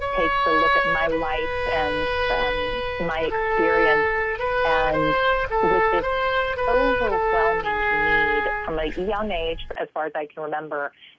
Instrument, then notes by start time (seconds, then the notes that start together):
oboe
0.00 C#5
1.11 B4
3.30 A4
4.39 B4
4.92 C5
5.50 A4
6.02 C5
6.56 B4
7.10 A4
7.64 G#4